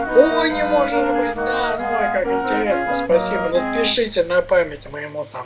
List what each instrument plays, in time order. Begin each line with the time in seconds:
0.00 clarinet D#4, oboe F#4, flute D#5
0.06 bassoon B3
0.29 bassoon A#3
0.48 bassoon G#3, oboe B4, flute F5
0.90 bassoon A#3, clarinet D4, oboe A#4
1.13 oboe G#4
1.31 bassoon D#3, clarinet A#3, oboe F#4
1.37 flute D#5
1.77 bassoon G#3, clarinet B3, oboe G#4, flute F5
2.21 bassoon A#3, clarinet C#4, oboe A#4, flute F#5
2.42 bassoon C4, clarinet D#4
2.64 bassoon C#4, clarinet F4, oboe G#4, flute F5
2.85 bassoon B3, clarinet C#4
3.07 bassoon F#3, clarinet A#3, oboe A#4, flute D#5
3.51 bassoon G#3, clarinet C4, oboe G#4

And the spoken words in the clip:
Ой, не может быть, да, ну, ой, как интересно, спасибо. Ну, пишите на память моему там.